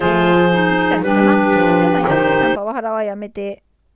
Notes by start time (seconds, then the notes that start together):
0.00 F3 F4 G#4 C5
0.52 D#4
1.02 G3 D4 G4 B4
1.53 F3
2.06 D#3 D#4 C5